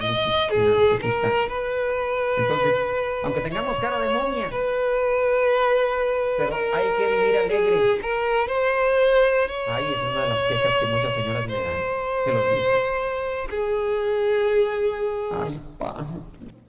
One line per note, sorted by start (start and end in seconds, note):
0.00 0.50 D#5
0.50 1.00 G#4
1.01 1.48 A#4
1.48 3.48 B4
3.51 4.51 C#5
4.51 6.50 B4
6.50 7.49 A#4
7.49 7.99 G#4
8.02 8.48 A#4
8.48 9.48 C5
9.48 11.48 C#5
11.48 13.48 C5
13.50 15.50 G#4